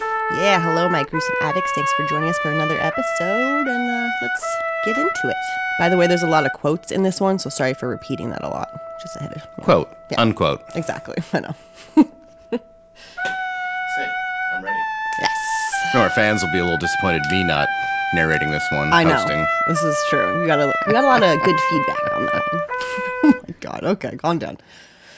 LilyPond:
\new Staff \with { instrumentName = "trumpet" } { \time 4/4 \tempo 4 = 82 a'4. b'8 cis''4 d''4 | e''4 fis''4 e''4 fis''4~ | fis''4 e''2.~ | e''1~ |
e''2 fis''2 | a''4. g''8 fis''4 g''8 fis''8 | g''4 fis''4 e''4 d''4 | e''8 d''8 c''4 d''4 b'4 | }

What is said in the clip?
Yeah, hello, my gruesome addicts. Thanks for joining us for another episode, and uh, let's get into it. By the way, there's a lot of quotes in this one, so sorry for repeating that a lot. Just ahead of yeah. Quote, Yeah. unquote. Exactly, I know. Sick. I'm ready. Yes, No, our fans will be a little disappointed me not narrating this one, I know. hosting. This is true. We got a we got a lot of good feedback on that one. oh my god. Okay, calm down.